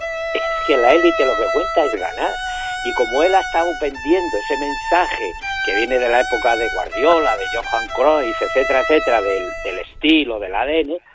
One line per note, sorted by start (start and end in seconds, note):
0.00 1.96 E5
1.96 3.93 F#5
3.94 5.41 A5
5.41 5.87 G5
5.87 6.85 F#5
6.91 7.37 E5
7.37 7.62 F#5
7.63 7.88 G5
7.88 9.85 E5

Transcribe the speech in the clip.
es que la élite lo que cuenta es ganar. Y como él ha estado vendiendo ese mensaje que viene de la época de Guardiola, de Johan Cruyff, etcétera, etcétera, del, del estilo, del ADN,